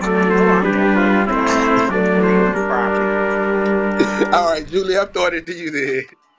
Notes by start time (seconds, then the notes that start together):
0.00 F#3 A3 A4 D5
0.30 C5
0.61 G3 D4 G4 B4
0.95 F4
1.26 A3 C4 E4 C5
1.88 F#3 A3 D4 D5
2.22 C5
2.53 G3 A#4